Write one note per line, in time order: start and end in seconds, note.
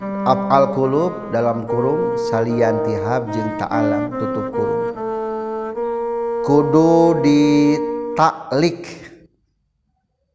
0.00 0.81 G3
0.81 1.63 G#3
1.67 2.47 A#3
2.47 3.25 D#3
3.25 3.67 D#4
3.70 4.10 D4
4.10 4.51 C4
4.52 4.93 A#3
4.94 5.73 A3
5.73 8.20 A#3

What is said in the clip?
afalqulub dalam kurung saliantihab jeung ta'alam tutup kurung. Kudu ditaklik